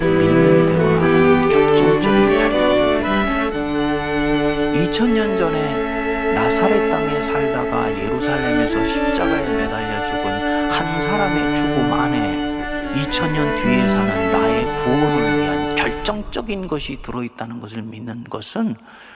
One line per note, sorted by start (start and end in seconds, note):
0.00 1.50 E3
0.00 0.77 G3
0.00 0.99 B3
0.00 0.76 E4
0.77 1.01 A3
0.77 1.00 F#4
1.00 1.52 B3
1.00 1.26 E4
1.00 1.48 G4
1.28 1.76 G4
1.48 2.02 D3
1.48 3.25 D4
1.48 1.98 A4
1.76 2.01 F#4
2.02 2.27 G3
2.02 2.52 G4
2.02 2.27 B4
2.27 2.51 A3
2.27 2.49 C#5
2.49 2.76 B3
2.49 3.01 F#4
2.49 3.00 D5
2.80 3.05 A3
3.01 3.27 G3
3.01 3.26 B4
3.01 3.51 E5
3.25 3.53 A3
3.25 3.50 C#4
3.25 13.07 A4
3.51 5.04 D3
3.51 5.05 D4
3.51 5.02 F#5
5.04 8.18 A3
5.04 8.20 C#4
5.04 8.20 E5
8.18 8.69 D4
8.18 8.68 D4
8.18 8.71 F#5
8.68 9.46 C#4
8.68 8.93 E4
8.68 9.19 A5
8.93 9.18 D4
9.19 9.43 E4
9.19 9.42 G5
9.42 9.69 A3
9.42 9.69 C#4
9.42 13.58 F#5
9.69 10.70 D4
9.69 14.10 D4
10.70 12.59 D3
12.61 12.84 D4
12.84 13.09 C#4
13.07 13.34 B3
13.07 14.08 B4
13.34 13.59 A3
13.62 14.12 G3
13.62 14.63 E5
14.10 14.61 A3
14.10 14.61 C#4
14.10 16.15 A4
14.61 16.12 D3
14.61 16.15 D4
14.61 16.15 F#5